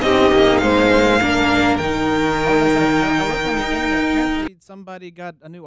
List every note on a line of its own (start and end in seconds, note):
0.00 0.31 C4
0.00 1.20 D#4
0.00 0.63 G4
0.00 0.57 D#5
0.31 0.61 A#3
0.57 1.20 G#3
0.57 1.21 C5
0.57 1.76 F5
1.21 1.79 A#3
1.21 1.80 D4
1.21 4.48 A#4
1.77 3.57 D#3
1.77 4.48 D#4
1.77 4.44 G5
3.58 4.47 D#4